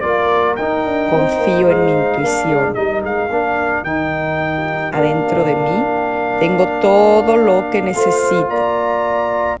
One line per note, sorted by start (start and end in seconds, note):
0.00 0.57 A#3
0.00 0.57 F4
0.00 1.12 A#4
0.00 0.55 D5
0.56 0.85 D#4
0.56 2.23 D#4
0.56 1.65 G5
0.85 1.12 D4
1.14 1.37 C4
1.14 2.20 C5
1.37 1.65 A#3
1.65 2.20 G#3
1.65 2.74 F5
2.20 2.47 A#3
2.20 2.74 D4
2.20 7.93 A#4
2.47 2.74 G#3
2.74 3.03 G3
2.74 3.29 D#4
2.74 3.01 D#5
3.03 3.29 G#3
3.03 3.84 F5
3.29 3.82 A#3
3.29 3.85 D4
3.82 4.92 D#3
3.82 4.93 D#4
3.82 4.92 G5
4.92 7.93 A#3
4.92 7.93 D4
4.92 8.46 F5
7.94 8.48 A3
7.94 9.57 F4
7.94 8.50 C5
8.48 9.57 A#3
8.48 9.57 D5
8.48 9.57 A#5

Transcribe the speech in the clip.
Confío en mi intuición. Adentro de mí tengo todo lo que necesito.